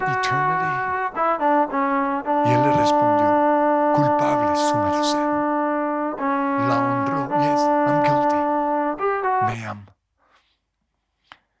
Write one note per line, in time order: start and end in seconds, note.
0.00 1.12 F#4
1.15 1.39 E4
1.39 1.67 D4
1.70 2.25 C#4
2.25 6.17 D4
6.18 7.29 C#4
7.29 8.97 D4
8.99 9.23 G4
9.23 9.51 F#4